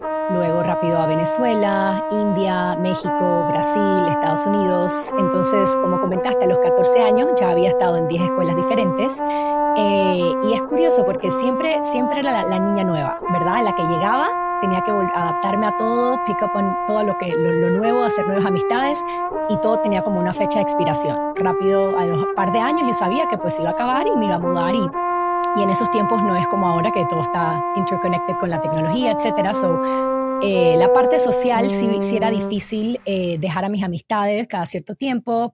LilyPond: \new Staff \with { instrumentName = "trombone" } { \time 4/4 \tempo 4 = 59 dis'2. d'4~ | d'4 c'4 b2 | c'4 d'4 c'8 b8 c'8 d'8 | e'4 f'2.~ |
f'4 ais'8 gis'8 g'8 f'8 dis'4 | d'4 g'4 f'4 dis'8 d'8 | c'8 f'2.~ f'8 | dis'8 d'8 c'4 b4 g4 | }